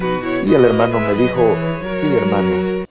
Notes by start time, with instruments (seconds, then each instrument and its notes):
0.00 cello B2, viola D#4, violin F#4 B4
0.22 viola E4, violin C#5
0.44 cello B3, viola F#4, violin B4 D#5
0.68 cello A#3
0.90 cello G#3, viola G#4, violin E5
1.15 cello F#3, violin D#5
1.34 cello E3, violin C#5
1.81 cello F#3, viola F#4, violin A#4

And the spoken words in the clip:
Y el hermano me dijo, sí, hermano,